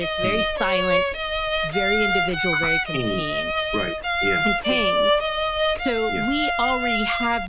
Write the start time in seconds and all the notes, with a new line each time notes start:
0.01 D#5
0.57 C#5
1.14 D#5
1.72 F5
2.32 F#5
2.85 D#5
4.03 F5
4.64 D5
5.20 D#5
5.78 F5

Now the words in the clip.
it's very mm. silent, very individual, very contained. Right. Yeah. Contained. Yeah. So yeah. we already have